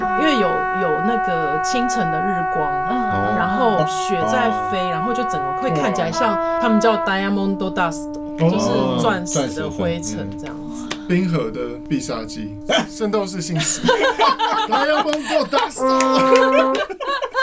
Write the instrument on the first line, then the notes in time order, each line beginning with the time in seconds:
trombone
0.00 F#4
6.12 E4
7.11 D4
15.78 C4